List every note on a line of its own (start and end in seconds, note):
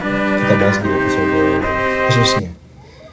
0.00 0.80 G3
0.00 0.41 D4
0.00 0.80 B4
0.00 0.82 D5
0.41 0.61 D#4
0.62 0.81 F4
0.80 1.60 C3
0.80 1.61 D#4
0.80 1.61 G4
0.80 1.61 C5
1.61 2.39 C4
1.61 2.39 G4
1.61 2.39 C5
1.61 2.39 D#5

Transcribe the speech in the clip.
kita bahas di episode khususnya.